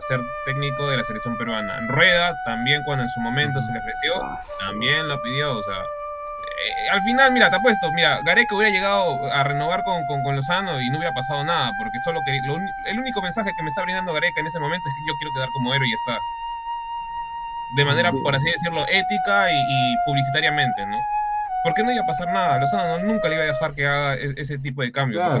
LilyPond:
\new Staff \with { instrumentName = "flute" } { \time 4/4 \tempo 4 = 81 d''2 e''4 fis''4~ | fis''2 d''2~ | d''4 g''2 gis''4 | f''2 g''2~ |
g''2 a''4 ais''4~ | ais''1~ | ais''4 gis''8 fis''8 f''4. fis''8 | gis''4 fis''4 f''4 dis''4 | }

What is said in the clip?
ser técnico de la selección peruana. Rueda también, cuando en su momento se le ofreció, también lo pidió, o sea. eh, al final, mira, te apuesto, mira, Gareca hubiera llegado a renovar con, con, con Lozano y no hubiera pasado nada, porque solo que lo el único mensaje que me está brindando Gareca en ese momento es que yo quiero quedar como héroe y ya está. De manera, por así decirlo, ética y, y publicitariamente, ¿no? Porque no iba a pasar nada. Lozano no- nunca le iba a dejar que haga e- ese tipo de cambio, porque